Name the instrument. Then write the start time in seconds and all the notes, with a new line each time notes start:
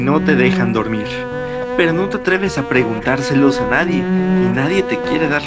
cello
0.00 F#3
0.76 B3
2.26 A#3
3.03 B3
3.80 F#3
4.55 B3